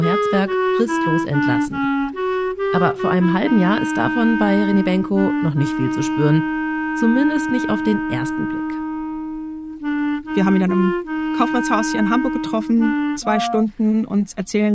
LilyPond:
\new Staff \with { instrumentName = "clarinet" } { \time 4/4 \tempo 4 = 141 gis'4 fis'4 e'4 d'4 | cis'4 fis'4 g'4 fis'8 e'8 | dis'1 | d'4 dis'2.~ |
dis'1~ | dis'2. d'4 | dis'4 f'4 dis'2~ | dis'2 d'4 ais4 | }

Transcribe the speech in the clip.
Herzberg, fristlos entlassen. Aber vor einem halben Jahr ist davon bei René Benko noch nicht viel zu spüren. Zumindest nicht auf den ersten Blick. Wir haben ihn dann im Kaufmannshaus hier in Hamburg getroffen, zwei Stunden uns erzählen